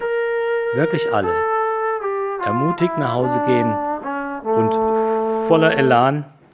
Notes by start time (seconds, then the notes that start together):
0.00 A#4
1.22 A4
2.01 G4
2.39 F4
2.79 E4
3.21 D4
4.03 C#4
4.42 A3